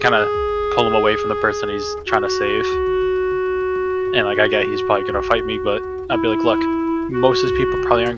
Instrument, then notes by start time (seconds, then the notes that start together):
clarinet
0.00 G#4
2.06 F#4
6.09 E4
7.10 F#4